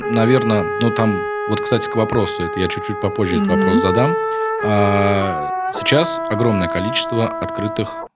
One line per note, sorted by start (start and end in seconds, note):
0.01 3.47 G#4
3.47 4.59 A4
4.59 5.17 G#4
5.19 5.75 F#4
5.75 8.06 E4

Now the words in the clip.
наверное, ну, там, вот, кстати, к вопросу, это я чуть-чуть попозже этот вопрос задам. А, Сейчас огромное количество открытых